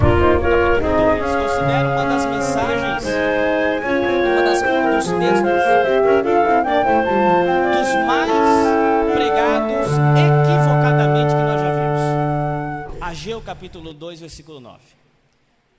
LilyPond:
<<
  \new Staff \with { instrumentName = "flute" } { \time 4/4 \tempo 4 = 149 ais'8 c''8 cis''4 dis''4 f''4~ | f''2. g''8 gis''8~ | gis''2~ gis''8 g''4.~ | g''8 gis''4 f''4 e''4 f''8~ |
f''8 g''4 a''4 g''4.~ | g''8 a''4 g''4 fis''4 e''8~ | e''8 fis''2.~ fis''8~ | fis''1 | }
  \new Staff \with { instrumentName = "clarinet" } { \time 4/4 f'4 ais'4 gis'2~ | gis'2~ gis'8 ais'4 c''8~ | c''4. cis''2 c''8 | ais'8 gis'8 ais'8 c''4. ais'8 a'8~ |
a'8 d''8 c''2 d''8 c''8 | ais'8 a'2.~ a'8~ | a'1~ | a'1 | }
  \new Staff \with { instrumentName = "horn" } { \time 4/4 d'8 dis'8 f'4 dis'4 cis'4~ | cis'2.~ cis'8 dis'8~ | dis'4. f'2 e'8~ | e'8 f'4. gis'8 g'4 f'8 |
e'8 d'8 e'8 f'2 e'8~ | e'2. d'4 | cis'8 d'2.~ d'8~ | d'1 | }
  \new Staff \with { instrumentName = "double bass" } { \time 4/4 ais2 c'4 cis'4 | cis4 cis'4 c'8 ais4 gis8~ | gis4. cis'8 c'8 ais4 c'8~ | c'8 f8 g8 gis8 ais8 c'8 cis'8 d'8 |
c'8 ais8 a8 g8 f8 c'4.~ | c'8 cis'2 d'4 a8~ | a8 d2.~ d8~ | d1 | }
>>